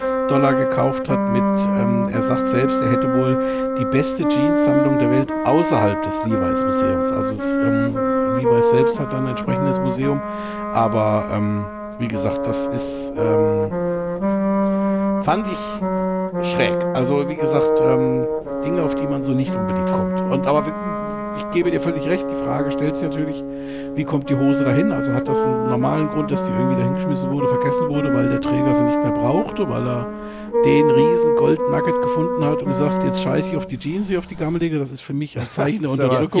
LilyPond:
\new Staff \with { instrumentName = "bassoon" } { \time 4/4 \tempo 4 = 57 c'4 g4 c'2 | d'4 dis'4 c'4 cis'8 c'8 | ais8 gis8 fis8 gis2 cis8~ | cis8 dis8 f8 g4 gis8 fis8 f8~ |
f8 dis4 cis4 fis4 gis8~ | gis8 cis2~ cis8 cis'4 | a8 gis8 fis4 b8 cis'8 d'4 | gis4 ais4 b4 fis4 | }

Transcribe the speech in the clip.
Dollar gekauft hat mit, ähm, er sagt selbst, er hätte wohl die beste Jeans-Sammlung der Welt außerhalb des Levi's Museums. Also es, ähm, Levi's selbst hat dann ein entsprechendes Museum, aber ähm, wie gesagt, das ist, ähm, fand ich schräg. Also wie gesagt, ähm, Dinge, auf die man so nicht unbedingt kommt. Und aber ich gebe dir völlig recht, die Frage stellt sich natürlich, wie kommt die Hose dahin? Also hat das einen normalen Grund, dass die irgendwie dahingeschmissen wurde, vergessen wurde, weil der Träger sie nicht mehr brauchte, weil er den riesen Gold-Nugget gefunden hat und gesagt, jetzt scheiße ich auf die Jeans, hier auf die Gammelige, das ist für mich ein Zeichen der aber- Unterdrückung.